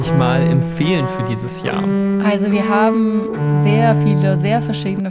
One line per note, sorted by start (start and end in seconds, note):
0.04 0.82 E3
0.82 1.66 F#3
1.68 2.51 G3
2.52 3.35 A3
3.35 5.00 D3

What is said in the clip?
ich mal, empfehlen für dieses Jahr? Also wir haben sehr viele, sehr verschiedene